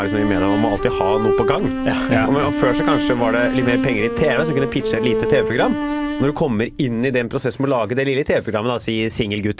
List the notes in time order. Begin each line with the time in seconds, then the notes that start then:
0.00 D4
0.77 G4
1.59 C4
2.38 D4
3.17 C4
3.97 A#3
4.79 A3
5.57 D4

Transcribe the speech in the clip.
er liksom i media, man må alltid ha noe på gang. Ja. Og, men, og før så kanskje var det litt mer penger i TV, så du kunne pitche et lite TV-program. Når du kommer inn i den prosessen med å lage det lille TV-programmet, si Singelgutt